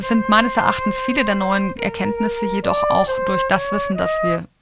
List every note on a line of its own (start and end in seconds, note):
0.01 1.76 C5
1.77 2.62 A#4
2.62 3.06 D5
3.07 3.50 C5
3.50 3.93 C#5
3.94 4.38 D#5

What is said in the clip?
sind meines Erachtens viele der neuen Erkenntnisse jedoch auch durch das Wissen, das wir